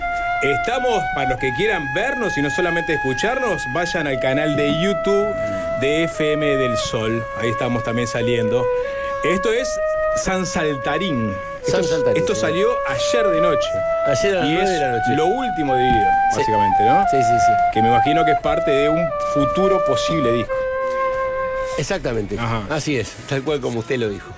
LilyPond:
\new Staff \with { instrumentName = "flute" } { \time 4/4 \tempo 4 = 88 f''4 fis''4 gis''2~ | gis''2 e''2~ | e''4 dis''4 cis''2 | b'4 cis''4 dis''4 cis''4~ |
cis''4 b'4 cis''4 d''4 | e''4 fis''2 g''4 | a''8 g''8 f''4 g''8 f''8 e''4 | d''2 c''2 | }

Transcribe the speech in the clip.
Estamos, para los que quieran vernos y no solamente escucharnos, vayan al canal de YouTube de FM del Sol. Ahí estamos también saliendo. Esto es San Saltarín. San esto, Saltarín, esto salió ayer de noche. Ayer a las y nueve es de la noche. lo último de Sí. básicamente, ¿no? Sí, sí, sí. Que me imagino que es parte de un futuro posible disco. Exactamente. Ajá. Así es, tal cual como usted lo dijo.